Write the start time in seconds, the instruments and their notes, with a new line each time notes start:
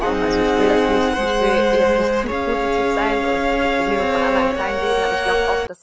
0.00 cello C4, viola D#4, violin G#4 F#5
1.12 cello G#3, viola G#4, violin C5
2.26 cello C#4, violin C#5 F5
3.98 cello C4
4.55 cello A#3, viola A#4, violin F#5